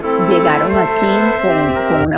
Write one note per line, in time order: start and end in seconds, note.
0.00 1.02 A3
0.00 0.70 C4
0.00 0.68 E4
0.00 0.68 A4
0.68 1.41 A4
0.68 1.71 C5
0.68 2.05 E5
1.05 1.38 B3
1.38 2.05 C4
1.38 2.05 G4
1.74 2.05 A#4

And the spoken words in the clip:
llegaron aquí con, con una